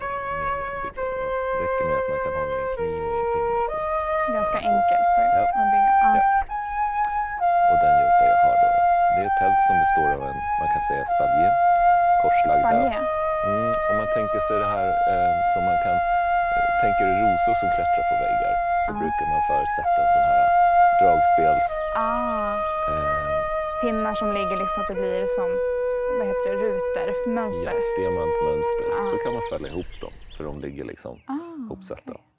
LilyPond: \new Staff \with { instrumentName = "flute" } { \time 4/4 \tempo 4 = 65 cis''4 c''2 ais'4 | dis''4 f''4 g''4 gis''4 | f''2 g''4 gis''4 | f''2 dis''2 |
f''1~ | f''8 gis''4 f''2 dis''8~ | dis''2. b'4~ | b'2 ais'2 | }